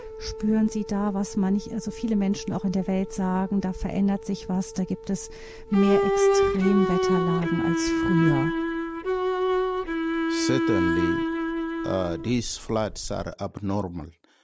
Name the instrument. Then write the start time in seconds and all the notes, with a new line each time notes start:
violin
0.00 A4
5.73 G4
6.60 F#4
7.43 E4
9.03 F#4
9.86 E4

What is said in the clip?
spüren Sie da, was manch, also viele Menschen auch in der Welt sagen, da verändert sich was, da gibt es mehr Extremwetterlagen als früher? Certainly, uh, these floods are abnormal.